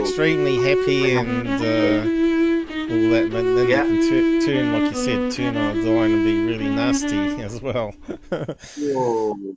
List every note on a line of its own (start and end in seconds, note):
0.00 1.23 F#4
1.24 1.45 B3
1.45 1.60 C#4
1.60 2.01 D#4
2.02 2.64 E4
2.69 2.88 D#4
2.88 3.29 E4
3.32 3.71 F#4
3.71 4.52 E4
4.52 4.92 D4
4.92 5.33 B3
5.37 5.54 C#4
5.54 5.73 D4
5.73 6.55 E4
6.59 7.00 C#4
7.00 7.41 D4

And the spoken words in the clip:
extremely happy and uh, all that, but then Yeah. they can tur- turn, like you said, turn on a dime and be really nasty as well.